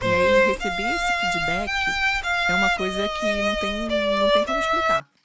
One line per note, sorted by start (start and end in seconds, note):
0.01 0.57 C5
0.60 1.66 F5
1.66 2.21 G5
2.23 2.78 F5
2.78 3.89 D#5
3.89 4.45 D5
4.47 5.00 E5